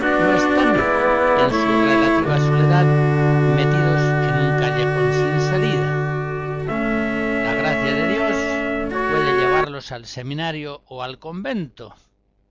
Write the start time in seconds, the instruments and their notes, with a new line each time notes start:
0.00 double bass B3, cello D4, trumpet F#4 D5
0.74 double bass G#3, trumpet E4
0.80 cello B3
1.48 double bass A3, cello E4, trumpet A4 C#5
2.23 double bass D3, cello F#4, trumpet D5
6.67 double bass A3, cello C#4, trumpet E5
8.90 cello F#4, trumpet C#5